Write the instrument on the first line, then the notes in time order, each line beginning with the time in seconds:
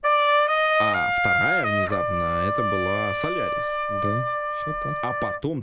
trumpet
0.03 D5
0.47 D#5
0.93 F5
1.63 D#5
1.90 D5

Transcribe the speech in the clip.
А вторая внезапно это была Solaris. Да. Все так. А потом